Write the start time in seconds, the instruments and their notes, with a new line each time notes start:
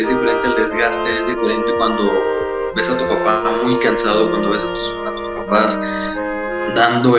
0.00 bassoon D#3, clarinet G4, oboe A#4, flute D#5
0.69 bassoon A3, clarinet F4, oboe C5
1.36 bassoon A#3, oboe A#4, flute D5
2.04 bassoon D#3, clarinet G4, flute C5
2.72 bassoon F3, clarinet F4, oboe A4
3.38 bassoon A#3, oboe A#4, flute D5
4.11 bassoon F3
4.80 bassoon G#3
5.45 bassoon G3, clarinet D#4, flute D#5
6.13 bassoon G#3, oboe G#4, flute C5
6.46 clarinet F4